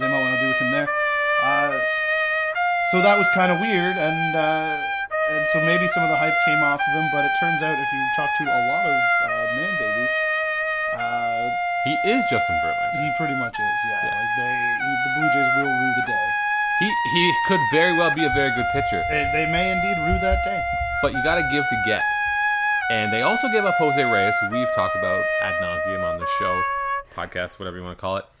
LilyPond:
\new Staff \with { instrumentName = "trumpet" } { \time 4/4 \tempo 4 = 71 dis''4 d''4 dis''4 f''4 | g''2 dis''4 f''4 | g''4 gis''4 f''4 dis''4~ | dis''4 f''2. |
gis''4. fis''8 f''8 fis''8 gis''4 | ais''4 gis''8 fis''8 f''2~ | f''4 fis''4 gis''4 fis''4 | f''4 dis''2 cis''4 | }